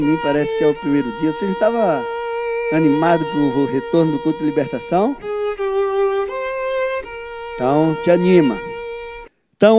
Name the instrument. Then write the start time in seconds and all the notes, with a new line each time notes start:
violin
0.00 A#4
0.38 A4
0.74 A#4
5.21 G#4
5.57 G4
6.28 C5
7.03 A#4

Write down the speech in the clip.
Nem parece que é o primeiro dia. Vocês estavam Animado para o retorno do culto de libertação? Então, te anima. Então,